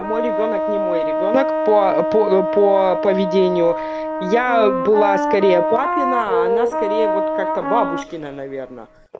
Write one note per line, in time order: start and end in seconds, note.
0.00 4.46 D#4
4.46 4.91 C4
4.94 5.39 D4
5.39 5.82 D#4
5.82 6.26 F4
6.26 6.70 A#3
6.70 7.60 D#4
7.61 8.06 C#4